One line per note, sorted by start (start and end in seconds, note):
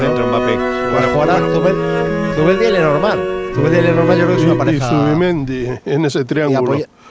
0.00 1.18 B3
0.00 1.77 B3
0.00 1.20 F#4
0.00 0.58 D#5
0.58 1.17 E5
1.18 2.37 E3
1.18 2.37 G#4
1.18 3.54 C#5
1.77 2.06 A#3
2.07 2.35 G#3
2.35 3.54 F#3
2.35 3.51 A#3
2.35 4.72 F#4
3.51 4.72 B2
3.51 4.69 D#4
3.51 4.73 B4